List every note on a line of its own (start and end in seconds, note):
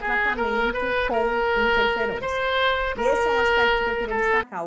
0.00 0.36 G#4
0.36 0.73 A#4
0.73 1.10 B4
1.12 2.21 A#4
2.21 2.95 C5
2.97 4.08 A#4
4.10 4.43 A4